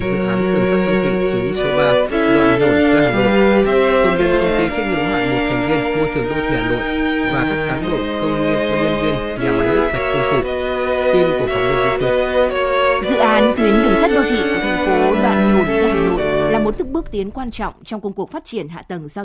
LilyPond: <<
  \new Staff \with { instrumentName = "violin" } { \time 4/4 \tempo 4 = 115 cis''2. d''4 | e''4 f''2 e''4 | f''1 | g''2. dis''4~ |
dis''2 e''2 | dis''2 e''4 dis''4 | cis''4 d''4 e''4 fis''4~ | fis''4 e''2 d''4 | }
  \new Staff \with { instrumentName = "violin" } { \time 4/4 ais'2. b'4 | a'2 b'4 c''4~ | c''4 ais'2.~ | ais'2. c''4~ |
c''2 gis'4 cis''4 | b'2 cis''4 b'4 | cis''4 b'4 a'2 | b'2 a'8 g'8 fis'4 | }
  \new Staff \with { instrumentName = "viola" } { \time 4/4 fis'1 | e'4 d'4 g'2 | f'8 dis'8 d'2. | dis'1~ |
dis'2 e'4 fis'4~ | fis'1~ | fis'2 e'4 d'4~ | d'2 cis'4 a4 | }
  \new Staff \with { instrumentName = "cello" } { \time 4/4 fis2. b4 | cis'4 d'4 g4 c'4 | a4 ais2. | dis'2 dis4 gis4~ |
gis2 cis'8 b8 ais4 | b2 ais4 b4 | ais4 b4 cis'4 d'8 cis'8 | b8 a8 g4 a4 d4 | }
>>